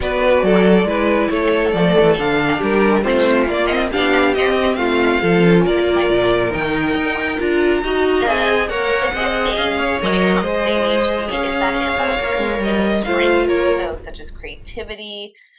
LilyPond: <<
  \new Staff \with { instrumentName = "violin" } { \time 4/4 \tempo 4 = 138 d''2. cis''4 | d''4 f''4 ais'4 c''4 | d''8 dis''8 f''4 dis''4 f''4~ | f''4 d''2 g''4~ |
g''4 ais''2 gis''4 | fis''2 f''4 dis''4~ | dis''2 f''2~ | f''4 dis''4 f''4 cis''4 | }
  \new Staff \with { instrumentName = "violin" } { \time 4/4 b'4 a'4 b'4 a'4~ | a'2 g'4 f'4~ | f'4 g'2 f'4 | a'4 ais'2.~ |
ais'2 dis''2 | cis''4 dis''4. cis''4. | c''2 cis''2~ | cis''2 c''4 ais'4 | }
  \new Staff \with { instrumentName = "viola" } { \time 4/4 fis'2 e'2 | a4 d'2 c'4 | ais8 c'8 d'4 c'2 | f'2. dis'4~ |
dis'4 f'4 fis'4 gis'4 | ais'4 gis'2 ais'4 | gis'1 | ais'2 f'2 | }
  \new Staff \with { instrumentName = "cello" } { \time 4/4 b4 fis4 gis4 a4 | f8 e8 d4 g4 a4 | ais4 b4 c'4 a4 | f4 ais4 ais,4 dis4 |
dis'4 d'4 dis'4 c'4 | ais4 c'4 cis'4 fis4 | gis2 cis'4. c'8 | ais8 gis8 g4 a4 ais4 | }
>>